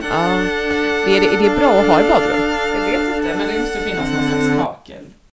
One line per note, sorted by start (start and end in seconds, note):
0.00 3.93 D4
0.00 3.95 D4
0.00 4.66 A4
0.00 1.43 F#5
1.43 3.21 F5
3.22 4.65 F#5
3.96 4.66 D3
3.96 4.66 C4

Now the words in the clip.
Ja. Det är, det, är det bra att ha i badrum? Jag vet inte, men det måste finnas någon slags kakel.